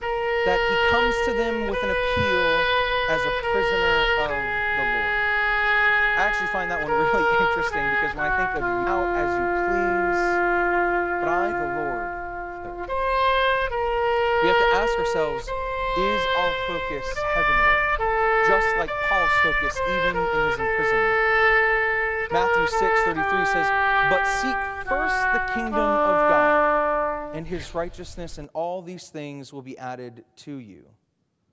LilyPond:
\new Staff \with { instrumentName = "oboe" } { \time 4/4 \tempo 4 = 70 ais'2 b'2 | ais'4 gis'2. | ais'4 gis'8 fis'8 f'2~ | f'2. c''4 |
ais'2 c''2 | d''4 a'4 d''4 c''8 ais'8 | a'2 ais'8 a'8 g'4~ | g'4 fis'4 d'2 | }